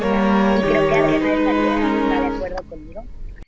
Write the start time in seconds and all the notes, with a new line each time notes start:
0.00 G3 A#3 A#4 C#5
0.61 D#3 D#4 G4
1.20 G#3 D#4 B4
1.80 C#4 A#4